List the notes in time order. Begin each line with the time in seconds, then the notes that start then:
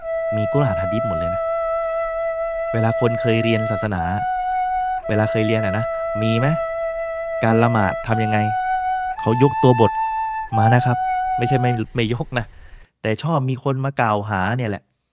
0.00 E5
3.94 F#5
5.02 E5
8.06 F#5
9.15 A5
10.51 G5
10.75 F#5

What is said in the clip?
มีกุรอานฮะดิษหมดเลยนะเวลาคนเคยเรียนศาสนาเวลาเคยเรียนอะนะมีไหมการละหมาดทำยังไงเขายกตัวบทมานะครับไม่ใช่ไม่ไม่ยกนะแต่ชอบมีคนมากล่าวหาเนี่ยแหละ